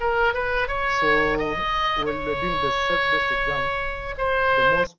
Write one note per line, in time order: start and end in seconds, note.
0.00 0.33 A#4
0.33 0.68 B4
0.68 1.37 C#5
1.38 2.05 D#5
2.05 4.15 C#5
4.18 4.87 C5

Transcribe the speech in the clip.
So while we're doing the self-breast exam, the most